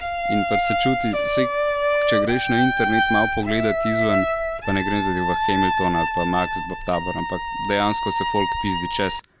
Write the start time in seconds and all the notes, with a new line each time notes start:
0.00 F5
1.13 D5
2.27 G5
3.46 E5
4.61 A5
6.92 A#5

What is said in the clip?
in pač se čuti, sej, če greš na internet malo pogledati izven, pa ne grem zdaj v Hamilton ali pa Max Tabor, ampak dejansko se folk pizdi čez